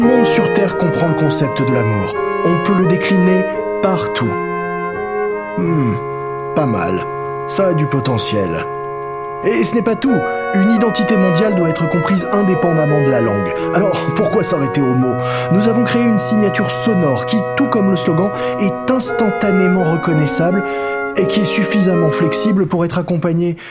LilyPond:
<<
  \new Staff \with { instrumentName = "trumpet" } { \time 4/4 \tempo 4 = 85 dis''4 ais'4 c''4 cis''4 | dis''4 c''2. | cis''1~ | cis''2~ cis''16 fis''4 dis''8.~ |
dis''16 e''4 dis''2 cis''8.~ | cis''4~ cis''16 dis''2~ dis''8.~ | dis''2. f''4 | fis''4 f''4 dis''2 | }
  \new Staff \with { instrumentName = "horn" } { \time 4/4 g'8 gis'8 ais'8 g'8 gis'2 | ais'4 gis'2.~ | gis'1~ | gis'2~ gis'16 cis''4 b'8.~ |
b'8. ais'8 b'2~ b'8.~ | b'16 ais'4 b'2~ b'8.~ | b'1 | ais'4 gis'4 ais'4 gis'4 | }
  \new Staff \with { instrumentName = "trombone" } { \time 4/4 ais4 dis'2 f'4 | dis'2 f'4 fis'8 dis'8 | f'1~ | f'2~ f'16 fis'4.~ fis'16~ |
fis'16 e'4 fis'4 gis'4.~ gis'16~ | gis'16 fis'2.~ fis'8.~ | fis'2. gis'4 | cis'2. c'4 | }
  \new Staff \with { instrumentName = "tuba" } { \time 4/4 dis8 f8 g8 dis8 gis4 g8 f8 | g4 gis4 f4 gis4 | cis1~ | cis2~ cis16 ais4 b8.~ |
b16 cis'4 b8 ais8 gis8 fis8 e8.~ | e16 fis4 b,2~ b,8.~ | b,2 b4 ais8 gis8 | ais8 c'8 cis'4 g4 gis4 | }
>>